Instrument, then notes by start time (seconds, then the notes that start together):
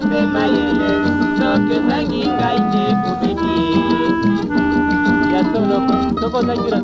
clarinet
0.00 D4
2.22 B3
3.33 E4
4.46 D4
5.58 C4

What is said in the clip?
se mayele soki ozangi ngai nde obebi ye. Ya solo tokozangira